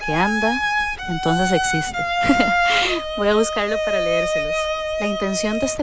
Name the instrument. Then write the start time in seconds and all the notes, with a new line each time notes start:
violin
0.00 G#5
0.98 F#5
1.93 F5
2.87 D#5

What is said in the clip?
que anda, entonces existe. Voy a buscarlo para leérselos. La intención de este